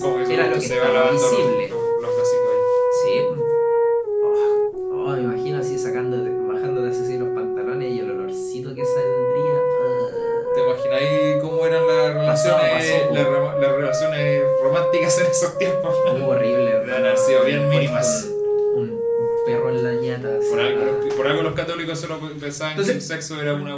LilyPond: \new Staff \with { instrumentName = "horn" } { \time 4/4 \tempo 4 = 89 fis'4 b'4. ais'8 b'4~ | b'4 ais'4 gis'4 fis'4~ | fis'1~ | fis'4 b'2 ais'8 b'8 |
cis''4 b'4 dis''4 cis''8 c''8 | cis''8 dis''8 c''2 cis''8 c''8 | cis''4 c''4 cis''8 dis''8 gis'4 | ais'2 gis'2 | }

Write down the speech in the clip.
como Era lo que se va estaba los- visible. Los, los ahí. Sí. Oh, oh, me imagino así sacándote, bajándote así los pantalones y el olorcito que saldría. ah. ¿Te imagináis cómo eran las relaciones, pasó, las, relaciones románticas en esos tiempos? Uh, horrible. Hermano. sido bien mínimas. Un, perro en la ñata. Por algo, los, por algo los católicos solo pensaban que el Entonces- sexo era una